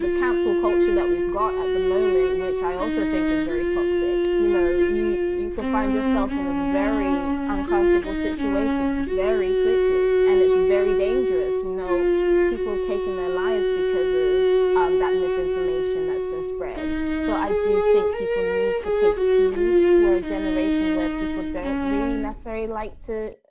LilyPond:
\new Staff \with { instrumentName = "viola" } { \time 4/4 \tempo 4 = 86 f'2 fis'2 | dis'4 f'2. | c'4 cis'2 f'8 dis'8 | cis'4 fis'2.~ |
fis'4 f'4 fis'2~ | fis'1 | dis'4 gis'4 ais'4 gis'8 fis'8 | f'4 dis'2 cis'4 | }